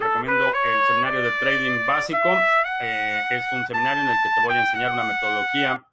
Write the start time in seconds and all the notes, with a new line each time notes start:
0.00 A4
0.26 B4
0.53 C#5
1.04 D5
2.11 E5
2.64 F#5
3.72 A5
4.49 G5
4.75 F#5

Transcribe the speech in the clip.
recomiendo el seminario de trading básico. Eh, es un seminario en el que te voy a enseñar una metodología